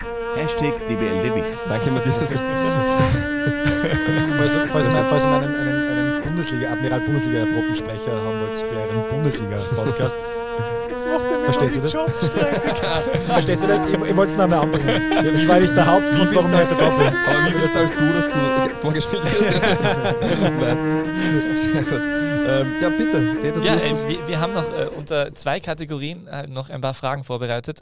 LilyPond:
\new Staff \with { instrumentName = "cello" } { \time 4/4 \tempo 4 = 77 ais4 a4 ais4 c'4 | d'4 dis'8 d'8 c'4 d'4 | dis'2 a2 | ais2 b4 ais4~ |
ais4 dis2 dis'4 | d'4 c'4 f'8 e'8 d'8 c'8 | ais2 dis4 dis'4 | d'4 dis'4 a4 ais4 | }